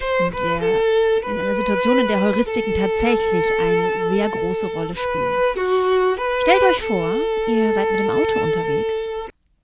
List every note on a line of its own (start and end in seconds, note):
0.00 0.31 C5
0.32 0.60 B4
0.60 1.22 A4
1.22 2.45 B4
2.45 4.93 A4
4.95 5.56 B4
5.56 6.17 F#4
6.17 6.79 B4
6.80 9.28 A4